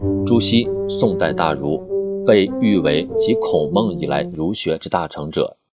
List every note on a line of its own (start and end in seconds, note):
0.00 0.61 G2
0.63 1.25 G3
1.27 1.88 F#3
1.88 2.46 G3
2.46 3.08 C4
3.10 3.71 A3
3.71 4.32 F3